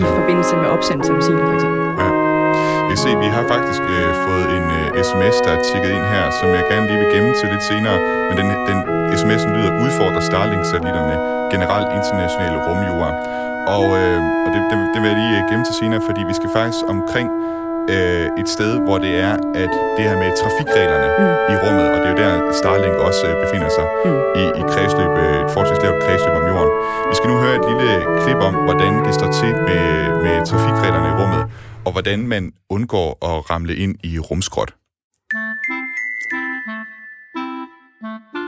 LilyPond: <<
  \new Staff \with { instrumentName = "trumpet" } { \time 4/4 \tempo 4 = 61 gis'4 cis''4 c''4 cis''4~ | cis''4 dis''2.~ | dis''4 e''2 fis''4~ | fis''2 gis''2 |
g''1 | a''4 g''4 fis''8 e''4.~ | e''4 d''4 e''4 cis''4 | d''4 cis''8 b'4. a'4 | }
  \new Staff \with { instrumentName = "horn" } { \time 4/4 dis'4 gis'4 fis'4 f'4 | fis'2 b'2~ | b'1~ | b'1~ |
b'1 | a'4 cis''4 d''2 | cis''4 a'4 b'4 a'4~ | a'8 gis'8 a'4. gis'8 e'4 | }
  \new Staff \with { instrumentName = "trombone" } { \time 4/4 c'4 cis'4 dis'4 gis8 cis'8~ | cis'4 b4 fis'4 gis'4 | a'8 fis'8 gis'2 dis'4~ | dis'2 e'2~ |
e'1~ | e'4 a'2 b'4 | a'8 g'8 fis'4 e'2 | d'8 e'8 fis'4 e'8. d'16 cis'4 | }
  \new Staff \with { instrumentName = "tuba" } { \time 4/4 fis4 e4 dis4 cis4 | fis4 b4. a8 gis4 | b4 e2 b4~ | b2 e'2~ |
e'2. d'4 | cis'4 a4 d'4 g4 | a4 d4 gis4 a8 cis'8 | fis8 e8 d4 e4 a,4 | }
>>